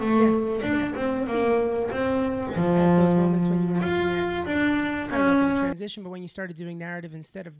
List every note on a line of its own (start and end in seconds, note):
0.00 0.62 A3
0.62 0.93 D4
0.95 1.26 C4
1.26 1.90 A#3
1.91 2.54 C4
2.55 3.81 F3
3.81 4.45 F4
4.45 5.09 D4
5.10 5.73 C#4